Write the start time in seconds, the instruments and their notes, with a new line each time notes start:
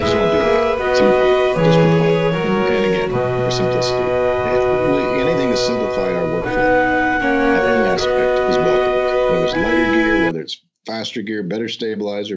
0.00 double bass G#3, viola G#4, violin B4, clarinet E5
0.41 double bass A#3
0.78 double bass B3, viola F#4, clarinet D#5
1.55 double bass E3, viola G#4, clarinet C#5
2.31 double bass F#3, viola F#4, violin A#4
3.10 double bass B2, violin B4, clarinet D#5
6.44 double bass B3, viola D#4, clarinet F#5
7.20 double bass A#3, viola C#4, violin C#5
7.58 viola F#4
7.98 double bass B3, violin B4, clarinet D#5
9.52 viola E4, double bass E4, clarinet G#5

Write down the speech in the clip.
I just want to do that at some point, just for fun, and and again for simplicity. Eh, we, anything to simplify our workflow at any aspect is welcomed, whether it's lighter gear, whether it's faster gear, better stabilizer,